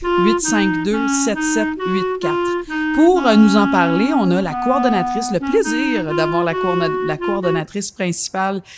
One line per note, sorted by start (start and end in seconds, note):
0.02 0.42 F4
0.42 0.86 D#4
0.90 1.32 C#4
1.32 1.76 D#4
1.76 2.19 F#4
2.19 2.64 F4
2.67 3.12 D#4
3.12 4.46 C#4
4.48 5.38 B3
5.38 5.61 C#4
5.61 6.05 D#4
6.06 6.48 F4
6.48 7.16 F#4
7.17 7.40 F4
7.40 7.60 F#4